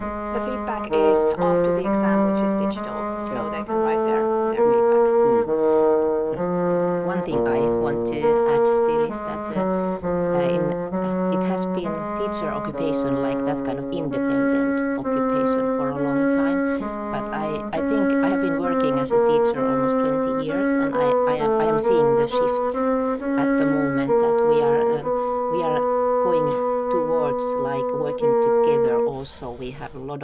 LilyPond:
\new Staff \with { instrumentName = "bassoon" } { \time 4/4 \tempo 4 = 66 gis4 dis8 f8 g4 gis4 | a4 ais4 dis4 f4 | ais,4 ais4 gis8 fis8 f4 | fis4 gis4 cis4. cis'8~ |
cis'8 c'4 cis'4 gis4 cis'8~ | cis'8 c'8 ais8 c'4 cis'8 b8 a8 | ais8 b8 c'8 cis'4 ais4 b8~ | b2. ais4 | }